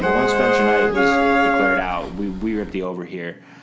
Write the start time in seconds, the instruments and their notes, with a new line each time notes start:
0.00 bassoon G#3, viola G#4, violin C5, trumpet F#5
0.91 bassoon C#4, violin C#5, trumpet F5